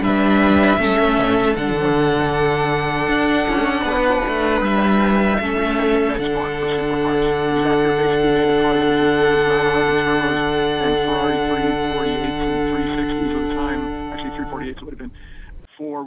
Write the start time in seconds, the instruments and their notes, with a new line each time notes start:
0.00 cello G3, viola D4, violin B4 E5
0.78 cello A3, viola C#4, violin A4
1.55 cello D3, viola D4, violin F#5
3.08 cello D4
3.48 cello C#4
3.81 cello B3, violin B4
4.27 cello A3
4.60 cello G3, violin E5
5.39 cello A3, viola C#4, violin A4
6.18 cello D3, viola D4, violin F#5